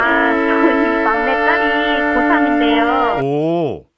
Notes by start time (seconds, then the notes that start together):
0.00 C#4 E4 A4 E5
1.11 D4 F5
2.68 A#4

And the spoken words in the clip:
아, 저희 막내 딸이 고3인데요. 오.